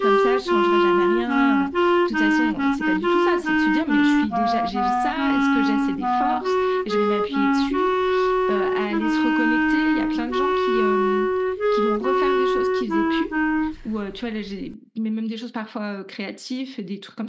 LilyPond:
\new Staff \with { instrumentName = "clarinet" } { \time 4/4 \tempo 4 = 140 g'4 f'2 cis'4 | f'4 dis'4 cis'8 dis'8 f'4 | dis'4 d'4 ais4 b4 | cis'2 b4 fis'4 |
gis'4 cis'4 fis'2~ | fis'8. e'16 dis'2. | fis'2. gis'4 | fis'2 e'4 dis'4 | }